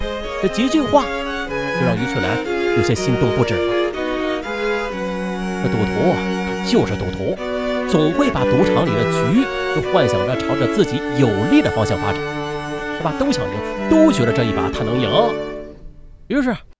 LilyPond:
<<
  \new Staff \with { instrumentName = "violin" } { \time 4/4 \tempo 4 = 122 dis''2 f''8 fis''8 gis''4 | fis''4 f''4 dis''4 d''4 | dis''4 f''4 fis''2~ | fis''2. d''4 |
cis''4 b'4 e''4 fis''4 | d''4 e''4 fis''2~ | fis''1 | e''2 d''2 | }
  \new Staff \with { instrumentName = "violin" } { \time 4/4 c''8 cis''8 dis''4 cis''4 b'4 | ais'4 gis'4 ais'4. gis'8 | fis'4 b'2 ais'4~ | ais'2. fis'4~ |
fis'4 b'8 a'8 b'4 cis''4 | b'4 a'2.~ | a'2. b'4~ | b'4 a'8 g'8 fis'2 | }
  \new Staff \with { instrumentName = "viola" } { \time 4/4 gis'1 | cis'8 dis'8 f'4 fis'4 f'4 | dis'4 gis'4 cis'2~ | cis'2. b4~ |
b8 cis'8 d'4 g'4 fis'4~ | fis'4 e'4 d'2~ | d'1~ | d'4 cis'4 a2 | }
  \new Staff \with { instrumentName = "cello" } { \time 4/4 gis8 ais8 c'8 gis8 cis'4 cis8 f8 | ais8 c'8 cis'8 ais8 fis8 gis8 ais4 | b8 ais8 gis4 fis2~ | fis2. b4~ |
b8 a8 g8 fis8 e4 ais4 | b4 cis'4 d'2 | d2 d'8 cis'8 b8 a8 | g4 a4 d2 | }
>>